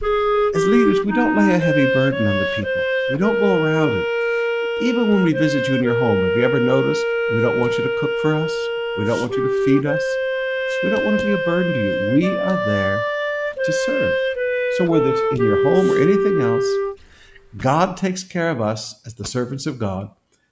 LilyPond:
\new Staff \with { instrumentName = "clarinet" } { \time 4/4 \tempo 4 = 113 gis'4 g'4 dis'4 c''4 | cis''4 c''4 ais'2~ | ais'2 c''4 ais'4~ | ais'1~ |
ais'4. g'4 c''4.~ | c''2. d''4~ | d''4. c''4. b'4 | a'4 g'2. | }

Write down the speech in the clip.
as leaders, we don't lay a heavy burden on the people. We don't go around it even when we visit you in your home, have you ever noticed we don't want you to cook for us? We don't want you to feed us. We don't want to be a burden to you. We are there to serve. So, whether it's in your home or anything else, God takes care of us as the servants of God,